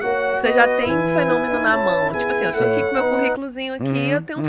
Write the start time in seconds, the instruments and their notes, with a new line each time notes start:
0.00 tuba A#3, trombone F#4, horn C#5, trumpet F#5
0.41 tuba B3, horn B4, trumpet D#5
0.82 tuba E3, trombone E4, trumpet G#5
1.26 tuba E4
1.49 tuba D#4
1.68 tuba C#4, horn C#5, trumpet A5
2.11 tuba B3, horn G#4, trumpet G#5
2.53 tuba A3, horn C#5, trumpet F#5
2.95 tuba B3, trombone D#4, horn B4